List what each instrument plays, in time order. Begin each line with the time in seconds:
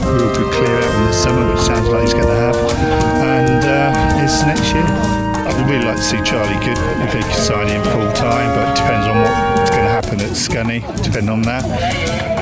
0.00 bassoon C4, clarinet G4, oboe C5, flute D#5
0.52 bassoon A#3
0.92 bassoon A3, clarinet F4
1.82 bassoon A#3, oboe A#4, flute D5
2.73 bassoon D#3, clarinet D#4, flute G5
3.62 bassoon D#4
4.54 bassoon G3, flute A#5
5.47 bassoon G#3, oboe C5, flute G#5
7.28 clarinet G#4, flute D#5
8.19 bassoon C#4, oboe C#5, flute F5
9.12 bassoon A#3, clarinet A#4, flute G5